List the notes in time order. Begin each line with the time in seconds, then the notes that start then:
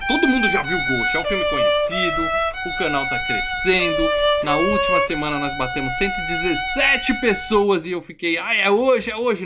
0.00 G5
0.63 F#5
1.24 D5
1.90 E5
2.53 F#5
3.79 D5
4.46 C#5
5.08 F#5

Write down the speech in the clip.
Todo mundo já viu Ghost, é um filme conhecido, o canal tá crescendo. Na última semana nós batemos 117 pessoas e eu fiquei, ah, é hoje, é hoje,